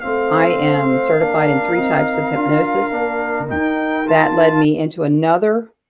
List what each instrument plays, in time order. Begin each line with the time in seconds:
0.00 tuba A3, trombone C4, horn C5, trumpet F5
1.18 tuba A#3, trombone D4, horn A#4
1.75 tuba C4, trombone D#4
2.34 tuba D4, trombone F4
2.91 tuba A#3, trombone D4
3.47 trombone D#4, tuba D#4, trumpet G5
4.06 trombone F4, trumpet A5